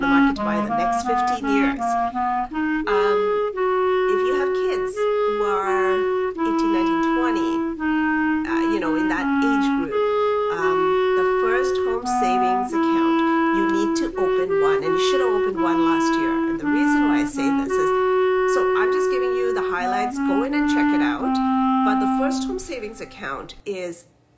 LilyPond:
\new Staff \with { instrumentName = "clarinet" } { \time 4/4 \tempo 4 = 85 cis'8 gis8 ais8 b8 cis'8 ais8 b8 dis'8 | gis'4 fis'2 gis'4 | fis'4 e'2 dis'4 | e'8 dis'8 cis'4 gis'4 fis'4~ |
fis'4 b4 e'2 | fis'8 g'8 fis'4 e'4. d'8~ | d'8 cis'8 fis'2. | b8 cis'8 d'4 c'2 | }